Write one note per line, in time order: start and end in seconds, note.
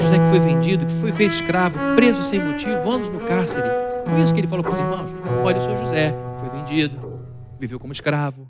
0.00 1.15 E3
1.15 1.74 E4
1.75 2.34 C#4
2.34 2.63 D4
2.63 2.92 B3
2.92 3.20 G#3
3.20 3.49 A#3
3.53 4.06 B3
4.06 4.65 E3
4.69 5.27 F#3
5.27 7.03 B2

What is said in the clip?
José que foi vendido, que foi feito escravo, preso sem motivo, anos no cárcere. Foi isso que ele falou para os irmãos. Olha, eu sou José, que foi vendido, viveu como escravo,